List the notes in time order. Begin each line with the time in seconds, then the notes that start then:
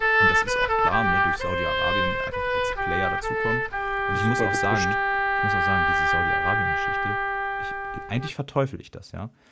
0.00 A4
0.46 B4
0.68 A4
0.91 G4
1.39 C5
2.31 B4
2.76 G4
3.22 A4
3.71 G4